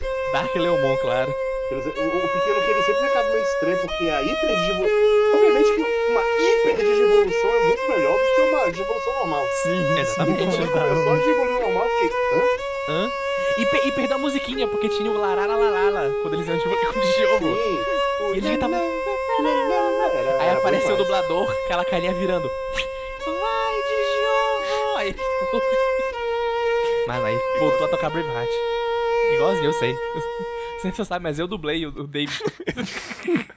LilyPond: \new Staff \with { instrumentName = "violin" } { \time 4/4 \tempo 4 = 62 c''2 cis''2 | dis''4 gis'4 ais'4 gis'8 ais'8 | c''4 cis''2 b'4 | ais'8 b'8 cis''2 gis'4~ |
gis'4 ais'8 c''8 cis''4 c''4~ | c''1 | cis''2 c''4 ais'4 | c''4 ais'2. | }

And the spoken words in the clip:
Dark Leomon, claro. O, pequeno que ele sempre acaba meio estranho, porque a hiperdigivolução. Obviamente que uma hiperdigivolução é muito melhor do que uma digivolução normal. Sim. Exatamente. Então, quando ele começou a digivoluir normal, eu fiquei. Hã? Hã? E, pe- e perdeu a musiquinha, porque tinha o Larara Lalala quando eles iam de com o Digiovo. Sim. O E ele já tava- Era, Aí era apareceu o dublador, aquela carinha virando. Vai, Digiovo! Aí Mano, aí voltou a tocar Braveheart. Igualzinho, eu sei. Não sei se você sabe, mas eu dublei o, o David.